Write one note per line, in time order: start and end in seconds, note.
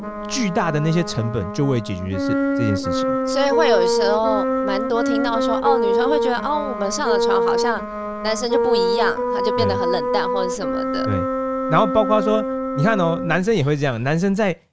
0.00 2.10 G#3
2.10 2.80 C#4
2.82 3.49 C4
3.49 4.19 A#3
4.22 4.93 C4
4.93 5.28 C#4
5.32 5.62 C4
5.62 6.33 A#3
6.36 7.03 G#3
7.03 7.74 A#3
7.75 8.46 G#3
8.48 9.14 A#3
9.14 10.55 B3
10.59 13.42 C4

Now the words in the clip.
巨大的那些成本，就为解决事这件事情。所以会有时候蛮多听到说，哦，女生会觉得，哦，我们上了床好像男生就不一样，他就变得嗯很冷淡或者什么的。对，然后包括说，你看哦，男生也会这样，男生在